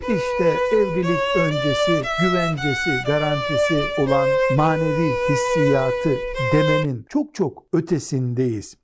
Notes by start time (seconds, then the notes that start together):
0.01 B4
1.02 C#5
1.51 D5
2.03 E5
2.57 F#5
3.04 D5
4.06 C5
4.56 B4
6.34 C5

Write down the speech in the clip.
İşte evlilik öncesi, güvencesi, garantisi olan manevi hissiyatı demenin çok çok ötesindeyiz.